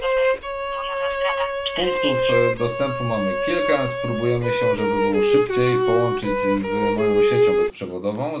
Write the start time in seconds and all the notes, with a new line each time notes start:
0.00 C5
0.42 C#5
1.82 C5
2.57 C#5
4.42 B4
4.77 A#4
5.14 G#4
5.48 F#4
6.23 B4
6.63 A#4
6.98 G#4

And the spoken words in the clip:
dostępu. Moja autostrada. 4 z Punktów 5. e, dostępu mamy kilka. Spróbujemy się, żeby było szybciej, połączyć z moją siecią bezprzewodową.